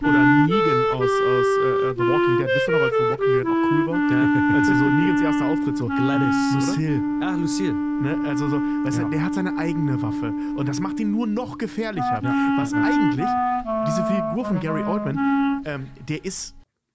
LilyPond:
\new Staff \with { instrumentName = "clarinet" } { \time 4/4 \tempo 4 = 123 d'4 a'4 g'2 | f'4 c''8 ais'8 a'8 g'8 e'4 | d'1 | cis'2 d'2~ |
d'1~ | d'1~ | d'8 b8 cis'4 d'4 b4 | a4. gis16 fis16 gis4 cis'4 | }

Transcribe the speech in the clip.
Oder Negan aus, aus äh, äh, The Walking Dead. Wisst ihr noch, als The Walking Dead noch cool war? Ja. Also so Negans erster Auftritt, so Gladys, Lucille. Ah, Lucille. Ne? Also so, weißt Ja. du, der hat seine eigene Waffe. Und das macht ihn nur noch gefährlicher. Ja. Was Ja, ja. eigentlich, diese Figur von Gary Oldman, ähm, der ist.